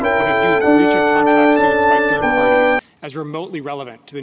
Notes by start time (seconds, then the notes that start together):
0.00 C#4 E4 A#4 G5
0.29 A4
0.60 D4 F#5
1.26 G5
1.56 C#4 A5
2.18 B3 B4 G5